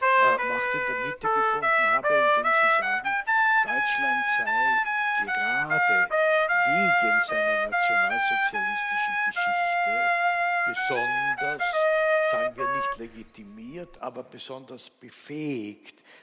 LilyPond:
\new Staff \with { instrumentName = "trumpet" } { \time 4/4 \tempo 4 = 148 c''4 b'2 a'4 | e''4 d''4 e''4 fis''8 g''8 | a''4 gis''2 a''4 | gis''4 fis''4 f''4 dis''4 |
f''2 dis''4 f''4 | g''4 gis''2 f''4~ | f''2~ f''8 fis''8 gis''4 | fis''8 f''8 dis''2 cis''4 | }